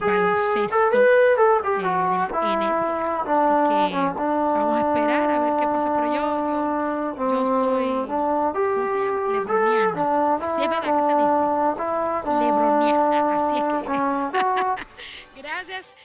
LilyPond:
\new Staff \with { instrumentName = "trombone" } { \time 4/4 \tempo 4 = 130 gis'4. a'8 b'4 a'8 g'8 | fis'4 e'2 d'4~ | d'8 cis'8 d'2.~ | d'2.~ d'8 c'8~ |
c'4. d'4 g'4.~ | g'8 a'4 d'4 e'4 d'8~ | d'4. e'4 d'4.~ | d'2 cis'4 fis'4 | }